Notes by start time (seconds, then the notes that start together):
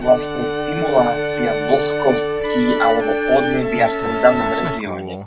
0.00 D3 A4 D5 F#5
2.42 D4 B5
3.00 G5
3.60 C#4 E5 A5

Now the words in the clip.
vlastne simulácia vlhkosti alebo podnebia v tom danom regióne.